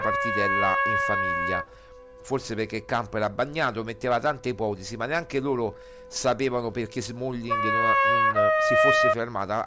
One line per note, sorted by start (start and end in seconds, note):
0.00 1.65 C#5
1.65 7.48 B4
7.48 8.32 C#5
8.34 9.14 D#5